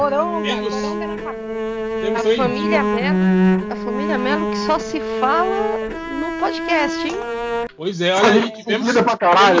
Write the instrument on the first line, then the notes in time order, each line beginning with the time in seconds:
cello
0.00 G#3
1.20 A3
2.42 G#3
3.00 F#3
3.59 G#3
4.73 A3
5.91 E4
7.09 A#3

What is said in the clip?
Coronga, Temos- coronga na cabeça. Temos A família Melo, a família Melo que só se fala no podcast, hein? Pois é, olha aí, tivemos, pra caralho.